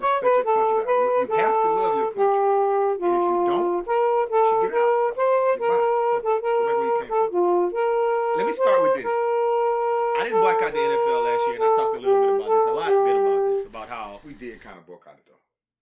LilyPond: \new Staff \with { instrumentName = "saxophone" } { \time 4/4 \tempo 4 = 140 cis''8 b'8 a'4 b'4 a'4~ | a'4 g'2 f'4~ | f'4 ais'4 a'4 ais'4 | c''4 ais'4. a'8 ais'4~ |
ais'8 a'8 f'4 ais'2 | c''4 ais'2. | a'4 ais'2 a'4 | g'4 a'4 g'2 | }